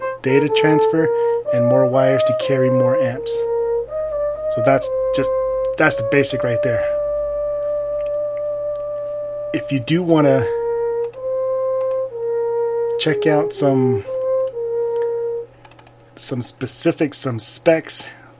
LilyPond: \new Staff \with { instrumentName = "horn" } { \time 4/4 \tempo 4 = 124 c''8 ais'8 a'4 ais'4 d''4 | dis''4 c''4. ais'4. | dis''8 d''8 dis''4 c''2 | cis''4 d''2.~ |
d''1~ | d''4 ais'2 c''4~ | c''4 ais'2 gis'4 | g'4 c''4 ais'2 | }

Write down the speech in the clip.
data transfer and more wires to carry more amps. So that's just that's the basic right there. If you do want to check out some some specifics, some specs,